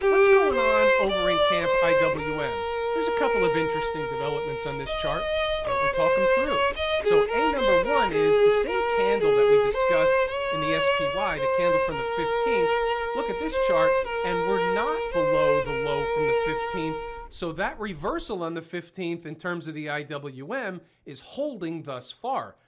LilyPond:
\new Staff \with { instrumentName = "violin" } { \time 4/4 \tempo 4 = 111 g'4 c''4 d''4 c''4 | ais'1~ | ais'4 dis''4. cis''8 c''4 | cis''8 dis''8 gis'8 ais'8 c''8 ais'8 gis'4 |
ais'4 gis'4 c''4 cis''4~ | cis''4 c''4 ais'2~ | ais'4 c''4 ais'2 | c''4 ais'2. | }